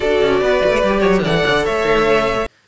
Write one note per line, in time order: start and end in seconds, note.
0.00 0.21 D4
0.00 0.83 F#4
0.00 0.41 A4
0.00 1.22 D5
0.21 0.41 C#4
0.41 0.61 B3
0.41 0.99 B4
0.64 0.82 A3
0.82 1.02 G3
0.82 1.24 G4
0.99 1.22 F#3
0.99 1.20 C#5
1.22 1.43 E3
1.22 2.46 A4
1.22 1.65 D5
1.22 1.65 F#5
1.47 1.67 D3
1.65 2.46 A3
1.65 2.46 C#5
1.65 2.46 E5